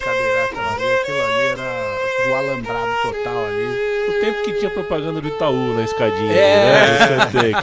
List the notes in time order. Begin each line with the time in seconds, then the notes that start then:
0.00 C5
0.54 A#4
0.78 C5
1.03 C#5
1.56 C5
2.64 A#4
3.12 G#4
5.23 A4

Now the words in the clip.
cadeirar aquela ali, aquilo ali era do alambrado total ali. O tempo que tinha propaganda do Itaú na escadinha É. ali, né? Escanteio,